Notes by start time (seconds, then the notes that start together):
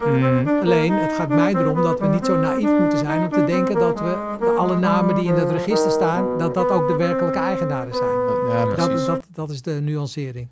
0.00 A#3
0.21 C4
0.44 D4
0.65 A#3
0.87 D#4
1.29 D4
1.53 C4
1.74 B3
1.99 G3
2.20 C4
2.61 D4
3.07 D#4
3.31 D4
3.50 C4
3.74 A#3
3.94 G#3
4.40 A#3
4.60 G#3
4.81 G3
5.24 F3
5.69 D#3
6.12 B2
6.56 B3
6.99 C4
7.90 B3
8.76 C4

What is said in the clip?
Mm. Alleen, het gaat mij erom dat we niet zo naïef moeten zijn om te denken dat we de, alle namen die in dat register staan, dat dat ook de werkelijke eigenaren zijn. Ja, Dat, precies. dat, dat is de nuancering.